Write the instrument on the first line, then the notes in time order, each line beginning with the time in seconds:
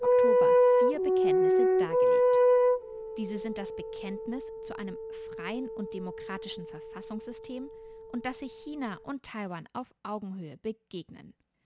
horn
0.00 B4
0.94 F#4
1.88 B4
2.80 A4